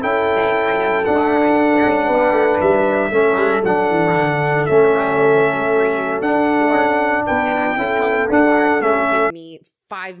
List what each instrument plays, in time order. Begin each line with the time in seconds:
0.00 tuba C#4, trombone E4, horn A4, trumpet G5
1.04 trombone D4, tuba D4, trumpet F#5
1.84 tuba C#4
2.05 tuba B3, horn B4
2.31 tuba A3
2.60 tuba G3, trumpet E5
3.10 tuba A3, trombone C#4, horn A4
3.36 tuba G3
3.64 tuba F#3, trombone D4, trumpet F#5
3.90 tuba E3
4.15 tuba D3
4.65 tuba A3, trombone C#4, trumpet E5
6.20 tuba D4, trombone D4, trumpet F#5
6.70 tuba C#4
7.26 tuba B3, horn B4, trumpet G5
7.76 tuba C#4, trombone E4, horn A4
8.29 tuba D4, trombone D4, trumpet F#5
8.80 tuba A3, trombone C#4, trumpet E5